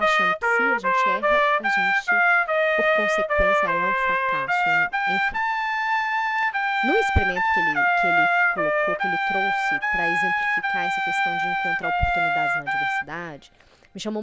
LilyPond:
\new Staff \with { instrumentName = "trumpet" } { \time 4/4 \tempo 4 = 147 dis''4 ais'4 c''4 d''4 | g''4 f''4 dis''2 | d''4 c''2 f''4 | g''4 a''2. |
g''2 a''4 f''4~ | f''4 d''4 g''2 | gis''2 g''2~ | g''4 f''2 g''4 | }